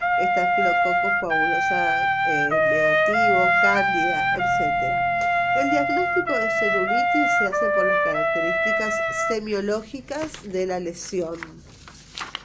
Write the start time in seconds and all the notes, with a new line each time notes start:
0.00 F5
1.29 G5
2.50 D#5
3.13 F5
3.75 G5
4.38 F5
6.26 E5
6.86 F5
7.51 D5
8.13 E5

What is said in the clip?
estafilococos coagulosa negativo, cándida, etc. El diagnóstico de celulitis se hace por las características semiológicas de la lesión.